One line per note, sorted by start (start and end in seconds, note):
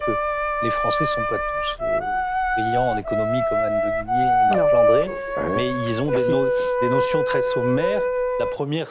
0.00 1.75 D5
1.79 2.00 E5
2.00 3.00 F#5
3.03 4.04 E5
4.05 4.54 F#5
4.54 5.04 D5
5.06 6.06 C#5
6.06 8.57 B4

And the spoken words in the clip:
que les Français sont pas tous euh, brillants en économie comme Anne de Guigné et Marc Non. Landré, Ouais. mais ils ont des, Merci. no- des notions très sommaires. La première,